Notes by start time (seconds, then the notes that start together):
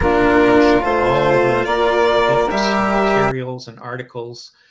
0.00 A#3 D4 F4 A#4
0.80 A3 F4 C5
1.65 A#3 A#4 D5
2.50 G3 G4 E5